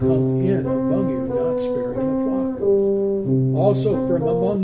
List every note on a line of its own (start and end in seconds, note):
0.00 0.64 C3
0.64 1.29 C4
1.29 1.94 B3
1.94 2.60 C4
2.61 3.25 G3
3.25 3.90 C3
3.92 4.20 C4
4.20 4.53 A#3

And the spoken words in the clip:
come in among you, not sparing the flock. Also from among